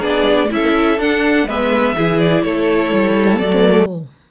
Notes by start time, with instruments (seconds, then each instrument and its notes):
0.00 cello B3, viola D4, violin G#4 D5
0.49 cello C#4, viola E4, violin A4 E5
0.98 cello D4, viola D4, violin F#5
1.47 cello G#3, viola B3, violin B4 E5
1.96 cello E3, viola E4, violin G#4
2.19 violin D5
2.42 cello A3, violin A4 C#5
2.93 cello G3
3.38 cello F#3, viola A3, violin D5